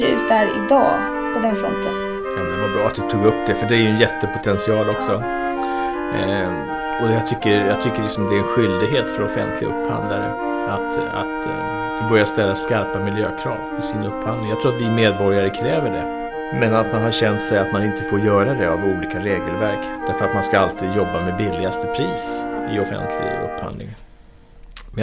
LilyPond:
<<
  \new Staff \with { instrumentName = "flute" } { \time 4/4 \tempo 4 = 81 d''2. dis''4 | f''4 g''4 dis''4 f''8 g''8 | gis''4 g''4 f''8 dis''8 d''4 | dis''4 f''2 g''4~ |
g''1 | f''2 g''2~ | g''2 gis''4 g''4 | f''2. dis''4 | }
  \new Staff \with { instrumentName = "oboe" } { \time 4/4 a'4 g'8 a'8 b'4 c''4 | ais'2 c''4 gis'8 ais'8 | b'8 ais'4. c''4 ais'4~ | ais'8 a'8 ais'2.~ |
ais'2. c''4~ | c''4 ais'2.~ | ais'2 c''4 g'4 | c''4 ais'4. gis'8 g'4 | }
  \new Staff \with { instrumentName = "clarinet" } { \time 4/4 f'8 e'8 d'4 g'2 | f'4 dis'4 gis'4 f'4~ | f'4 dis'4 c'4 f'4 | dis'4 d'8 dis'8 f'8 d'8 dis'4~ |
dis'1~ | dis'4 d'4 dis'2~ | dis'1~ | dis'2 d'4 ais4 | }
  \new Staff \with { instrumentName = "bassoon" } { \time 4/4 d'8 c'8 b4 g4 c'4 | d'4 dis'4 gis4 cis'4 | d'4 dis'4 a4 ais4 | c'4 ais8 c'8 d'8 ais8 dis'4~ |
dis'4 dis4 dis'8 d'8 c'8 ais8 | gis4 ais4 dis2~ | dis4 dis'4 c'4 ais4 | gis4 ais4 ais,4 dis4 | }
>>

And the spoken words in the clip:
det ut där idag på den fronten? Ja, men det var bra att du tog upp det, för det är ju en jättepotential också. Ehm, och jag tycker, jag tycker liksom det är en skyldighet för offentliga upphandlare att, att eh, börja ställa skarpa miljökrav i sin upphandling. Jag tror att vi medborgare kräver det. Men att man har känt sig att man inte får göra det av olika regelverk. Därför att man ska alltid jobba med billigaste pris i offentlig upphandling. Men